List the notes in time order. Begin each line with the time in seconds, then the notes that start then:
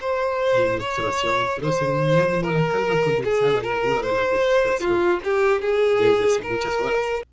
0.00 C5
0.79 C#5
1.63 C5
2.42 A#4
3.24 G#4
3.63 A#4
4.02 C5
4.80 F4
5.23 G4
5.61 G#4
6.43 A#4